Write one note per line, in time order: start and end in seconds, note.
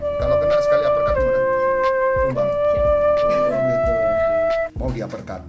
0.00 1.14 D5
1.14 2.32 C5
2.34 3.50 D5
3.50 4.67 E5